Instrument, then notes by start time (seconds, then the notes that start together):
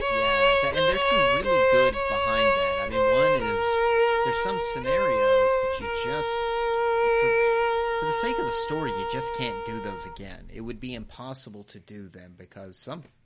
violin
0.00 C#5
0.74 C5
0.93 C#5
1.44 C5
1.92 C#5
2.92 C5
3.40 A#4
4.83 C5
5.80 A#4